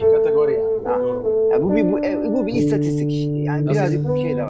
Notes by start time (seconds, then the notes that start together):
0.00 A3
0.84 B3
1.23 A3
1.68 D4
2.52 D3
4.04 B3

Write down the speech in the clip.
Kategori yani. Ha. Yorum. Yani bu bir bu, e, bu bir istatistik. Yani Nasıl birazcık istatistik şey de yani?